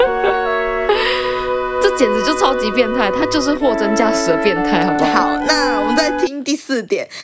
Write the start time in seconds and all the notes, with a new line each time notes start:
0.00 A#3 F#4 C#5 F#5
0.45 E5
0.90 B3 B4 D#5
3.60 C#4 E4 A4 E5
4.50 D4 F#5
5.40 B3 B4 G#5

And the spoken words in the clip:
这简直就超级变态，他就是货真价实的变态，好不好？好，那我们再听第四点。